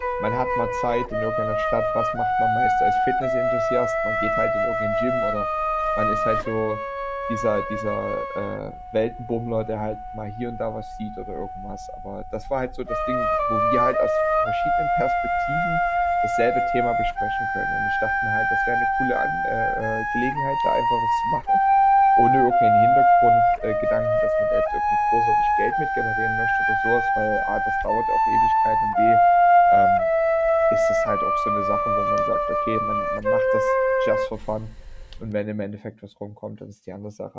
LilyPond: \new Staff \with { instrumentName = "flute" } { \time 4/4 \tempo 4 = 56 b'4 dis''4 fis''4 e''4~ | e''4 dis''4 cis''2 | fis''1 | dis''8 d''8 dis''8 f''2~ f''8 |
g''2~ g''8 gis''8 ais''4 | g''4 f''4 dis''4 gis''4 | g''2 a''4 f''4 | e''4 d''2 c''4 | }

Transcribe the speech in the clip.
man hat mal Zeit in irgendeiner Stadt. Was macht man meist als Fitness-Enthusiast? Man geht halt in irgendein Gym oder man ist halt so dieser, dieser äh, Weltenbummler, der halt mal hier und da was sieht oder irgendwas. Aber das war halt so das Ding, wo wir halt aus verschiedenen Perspektiven dasselbe Thema besprechen können. Und ich dachte mir halt, das wäre eine coole An äh, äh Gelegenheit, da einfach was zu machen, ohne irgendeinen Hintergrundgedanken, äh, dass man da jetzt irgendwie großartig Geld mit generieren möchte oder sowas, weil A, das dauert auch Ewigkeit und B, ähm, ist es halt auch so eine Sache, wo man sagt, okay, man, man macht das just for fun und wenn im Endeffekt was rumkommt, dann ist die andere Sache.